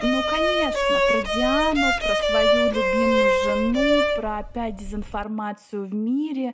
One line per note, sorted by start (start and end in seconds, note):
0.00 0.74 D#5
0.75 1.24 C#5
1.25 1.74 D#5
1.75 1.99 F5
2.00 2.21 D#5
2.21 2.71 D5
2.73 3.72 C5
3.74 4.24 D5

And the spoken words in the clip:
Ну, конечно, про Диану, про свою любимую жену, про опять дезинформацию в мире.